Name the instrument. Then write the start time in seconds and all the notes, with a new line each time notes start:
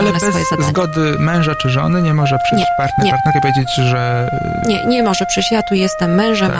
flute
0.00 C5
0.73 D#5
2.18 F5
2.89 G5
3.63 F5
5.76 D#5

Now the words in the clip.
Mhm. Ale one swoje bez zadania. zgody męża czy żony nie może przyjść Nie, partner, nie. partnerka powiedzieć, że... Nie, nie może przyjść. Ja tu jestem mężem Tak.